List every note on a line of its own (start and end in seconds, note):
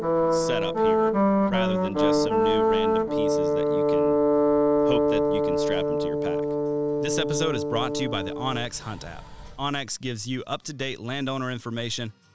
0.00 0.73 E3
0.73 1.12 A3
1.12 1.50 G3
1.50 1.89 F#3
1.93 2.28 D3
2.28 3.05 A3
3.06 8.64 D3